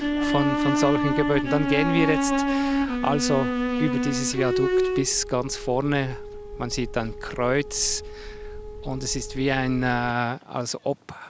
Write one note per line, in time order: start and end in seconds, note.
0.00 1.45 D4
1.45 2.88 C#4
2.88 4.32 B3
4.33 5.05 F#4
5.05 10.10 G#4